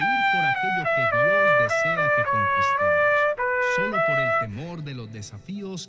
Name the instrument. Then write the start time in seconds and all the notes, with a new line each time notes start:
trumpet
0.00 G5
0.55 F#5
0.84 E5
1.11 D5
1.69 E5
1.96 D5
2.25 C#5
2.78 D5
3.38 B4
3.92 E5